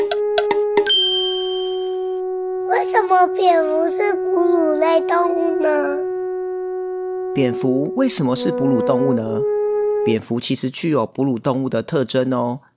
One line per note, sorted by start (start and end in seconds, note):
0.00 0.92 G#4
0.93 8.30 F#4
8.30 9.22 B3
9.24 10.16 G#4